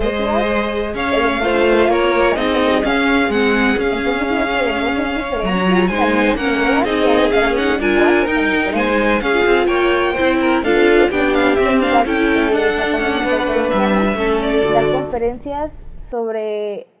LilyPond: <<
  \new Staff \with { instrumentName = "violin" } { \time 4/4 \tempo 4 = 127 dis''2 f''2 | cis''4 dis''4 f''4 fis''4 | f''2.~ f''8 ais''8~ | ais''8 gis''4 fis''4 dis''4 f''8 |
fis''8 gis''4 g''4 gis''4 f''8~ | f''8 g''2 f''4 g''8 | f''8 e''8 f''8 g''4 fis''4.~ | fis''4 e''4. d''4. | }
  \new Staff \with { instrumentName = "violin" } { \time 4/4 c''2 cis''4 c''4 | ais'4 gis'2.~ | gis'2. cis''4~ | cis''8 c''4 ais'4 gis'4.~ |
gis'8 ais'2 c''4 gis'8~ | gis'8 cis''4 c''8 ais'8 a'4 g'8~ | g'4. a'2~ a'8 | b'2 a'2 | }
  \new Staff \with { instrumentName = "viola" } { \time 4/4 gis'2. f'4~ | f'4 dis'4 cis'4 c'4 | cis'2.~ cis'8 fis'8 | f'8 dis'4 cis'4 dis'4 cis'8 |
dis'8 f'4 dis'2 cis'16 f'16~ | f'4. e'4 f'4 d'8~ | d'8 c'8 d'8 e'4 d'4.~ | d'2 cis'4 fis'4 | }
  \new Staff \with { instrumentName = "cello" } { \time 4/4 gis2 cis'4 a4 | ais4 c'4 cis'4 gis4 | cis'2.~ cis'8 fis8~ | fis8 gis4 ais4 c'4 cis'8~ |
cis'8 d'4 dis'4 gis4 cis'8 | c'8 ais4 c'4 d'4 b8~ | b8 c'4 cis'4 d'4 cis'8 | b8 a8 g4 a4 d4 | }
>>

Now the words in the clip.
decías, el lenguaje nos ayuda a comunicar nuestras ideas. Entonces, si nuestro lenguaje es diferente, también las ideas que hay detrás de ese lenguaje son diferentes. Entonces, este señor que es mitad eh, japonés, mitad colombiano, da conferencias sobre